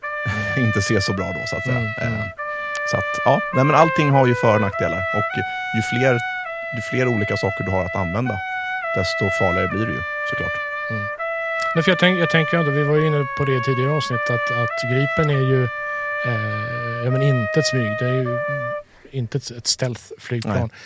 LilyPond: \new Staff \with { instrumentName = "trumpet" } { \time 4/4 \tempo 4 = 102 d''2 e''2 | d''2 c''4 b'4 | e''4 fis''2 e''4~ | e''2 fis''4 e''4~ |
e''8 d''2~ d''8 e''4 | d''2 cis''2 | d''4 e''4 d''2~ | d''4 dis''2 d''4 | }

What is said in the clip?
inte se så bra då så att säga. Mm, mm. Eh, Så att ja, nej, men allting har ju för och nackdelar och ju fler, ju fler olika saker du har att använda desto farligare blir det ju såklart. Nej, för jag, tänk, jag tänker ändå, vi var ju inne på det i tidigare avsnitt, att, att Gripen är ju eh, ja, men inte ett smyg. Det är ju mm, inte ett, ett stealth-flygplan.